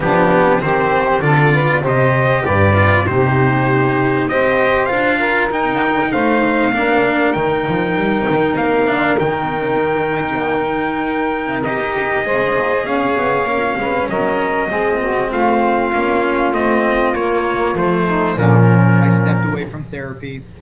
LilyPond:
<<
  \new Staff \with { instrumentName = "trumpet" } { \time 4/4 \tempo 4 = 98 g'4 c''4 d''4 dis''4 | d''4 c''2 dis''4 | f''4 g''4 f''2 | g''2 f''4 g''4~ |
g''2. dis''4~ | dis''4 f''2 dis''4~ | dis''4 f''2 dis''4 | cis''4 c''4 ais'2 | }
  \new Staff \with { instrumentName = "saxophone" } { \time 4/4 d'4 g'4 a'8 b'8 c''4 | b'4 g'2 c''4~ | c''8 ais'4. c''4 ais'4~ | ais'1~ |
ais'1 | c''4 cis''4. b'8 ais'4 | gis'8 fis'8 f'2.~ | f'4. dis'8 cis'2 | }
  \new Staff \with { instrumentName = "cello" } { \time 4/4 b4 c'4 f'4 g'4~ | g'8 f'8 dis'2 g'4 | f'4 dis'2 d'4 | dis'2~ dis'8 d'8 dis'4~ |
dis'2. g'4 | gis'2 cis'2 | c'2 cis'4 c'4 | ais4 a4 f2 | }
  \new Staff \with { instrumentName = "double bass" } { \time 4/4 f4 dis4 d4 c4 | g,4 c2 c'4 | d'4 dis'4 a4 ais4 | dis8 f8 g8 dis8 ais4 dis4~ |
dis2. dis'4 | gis4 cis'8 b8 ais8 gis8 fis4 | gis4 a4 ais4 a4 | ais4 f4 ais,2 | }
>>